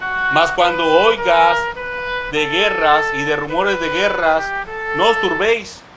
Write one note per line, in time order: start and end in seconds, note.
0.00 0.58 F#4
0.59 1.16 B4
1.16 1.74 A#4
1.75 2.33 B4
2.35 3.48 A4
3.48 4.36 B4
4.36 4.65 G4
4.66 5.53 A4